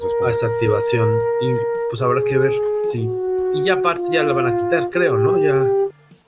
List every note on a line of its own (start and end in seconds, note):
0.00 1.97 A#4
1.98 2.96 G#4
2.96 3.93 F#4
3.93 4.91 F4
4.93 5.91 G4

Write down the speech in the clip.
su a esposa. esa activación. Y pues habrá que ver, sí. Y ya aparte ya la van a quitar, creo, ¿no? Ya.